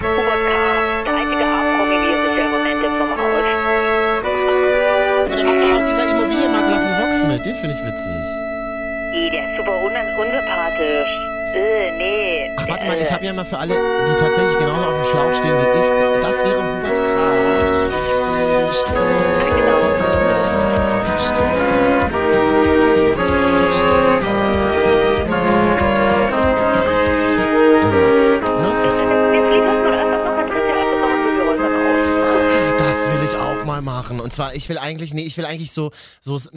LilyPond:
<<
  \new Staff \with { instrumentName = "violin" } { \time 4/4 \tempo 4 = 57 e''4 fis''2 e''4 | d''4 e''4 fis''4 e''4~ | e''1~ | e''4 fis''4 dis''2 |
e''4 dis''4 cis''2 | b'4 ais'4 cis''4 dis''4 | cis''4 c''4 ais'4 gis'4~ | gis'4 ais'4 c''2 | }
  \new Staff \with { instrumentName = "trumpet" } { \time 4/4 cis''4 d''2 cis''4 | b'4 a'2.~ | a'1~ | a'4 fis'2.~ |
fis'2 gis'4 dis'4~ | dis'8 f'8 g'4 gis'4 g'4 | f'4 dis'8 gis'4 g'8 dis'4~ | dis'4 g'4 gis'2 | }
  \new Staff \with { instrumentName = "cello" } { \time 4/4 a'1 | fis'8 g'8 fis'8 e'4 d'8 cis'4~ | cis'1~ | cis'2 b2 |
cis'4 b2 ais4 | b8 cis'8 dis'4 cis'8 c'8 ais4 | gis8 ais8 c'16 cis'16 dis'4 cis'8 c'4~ | c'4 dis'2. | }
  \new Staff \with { instrumentName = "bassoon" } { \time 4/4 a4 d'2 a4 | b4 cis'4 d'4 a4~ | a1~ | a4 ais4 b2 |
ais4 b4 f8 dis8 f8 g8 | gis4 dis4 f4 g8 dis8 | f8 g8 gis4 dis4 gis,4~ | gis,4 dis4 gis2 | }
>>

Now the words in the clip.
Hubert K., der einzige A-Promi, wie er sich selber nennt im Sommerhaus. Aber da macht doch auch dieser Immobilienmakler von Vox mit. Den finde ich witzig. Ih, der ist super un unsympathisch. Äh, nee. Ach, warte mal, Äh, ich habe ja mal für alle, die tatsächlich genauso auf dem Schlauch stehen wie ich, das wäre Hubert K. Ach, genau. Ja. Ja, Das, schön. das, das Lied hört man öfters noch, er tritt ja öfters noch in Möbelhäusern aus. Das will ich auch mal machen. Und zwar, ich will eigentlich, nee, ich will eigentlich so, so,